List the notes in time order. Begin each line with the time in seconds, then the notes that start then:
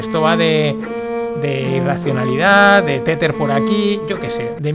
0.00 A3
0.85 A#3
1.64 F3
2.09 A3
2.51 A#3
3.32 A3
4.17 A#3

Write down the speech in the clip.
esto va de, de irracionalidad, de Tether por aquí, yo qué sé, de